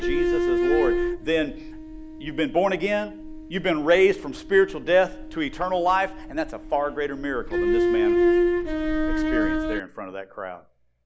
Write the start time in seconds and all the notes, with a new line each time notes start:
0.00 F4
1.15 D#4
7.51 F4
8.65 D#4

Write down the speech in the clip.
Jesus as Lord, then you've been born again, You've been raised from spiritual death to eternal life, and that's a far greater miracle than this man experienced there in front of that crowd.